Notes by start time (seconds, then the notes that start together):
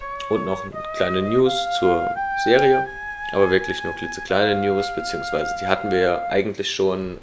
0.00 C#5
0.71 D#5
1.44 F5
2.15 G5
2.84 G#5
4.28 F5